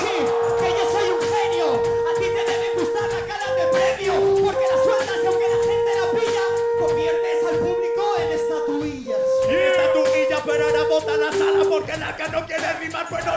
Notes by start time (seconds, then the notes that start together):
0.00 A#4
3.40 C5
3.98 G4
4.52 C5
5.06 A#4
9.05 C5
10.45 A#4
11.02 A4
11.30 G4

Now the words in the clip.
sí, que yo soy un estatuillas. En esta pero ahora bota la sala, porque la que no quiere rimar, pues no